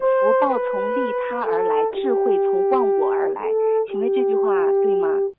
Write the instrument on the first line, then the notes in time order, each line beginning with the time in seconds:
horn
0.00 C5
0.47 B4
1.43 A4
1.93 G4
3.40 A4
3.88 G4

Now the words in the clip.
福报从利他而来，智慧从忘我而来，请问这句话对吗？